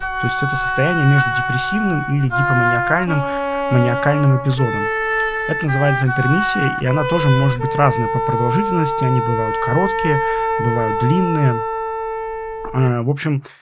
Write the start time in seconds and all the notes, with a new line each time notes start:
0.00 F#4
2.30 F4
3.05 C#4
4.57 A4
5.67 G4
6.06 F#4
6.84 B4
7.59 A4